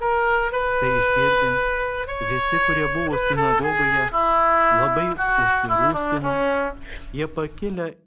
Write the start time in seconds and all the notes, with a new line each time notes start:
0.00 A#4
0.52 B4
2.07 C#5
3.11 B4
3.36 A4
3.63 G#4
4.11 E4
5.17 F#4
5.68 E4
5.93 D4
6.22 C#4